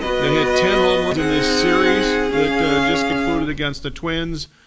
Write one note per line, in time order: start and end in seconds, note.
0.00 1.17 B3
0.00 1.16 F#4
0.00 1.16 B4
0.00 1.14 D#5
1.16 2.30 C4
1.16 2.29 D#4
1.16 3.46 G#4
1.16 2.31 F#5
2.29 3.44 C#4
2.29 3.45 C#4
2.29 3.46 F5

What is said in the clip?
They had 10 home runs in this series that uh, just concluded against the Twins.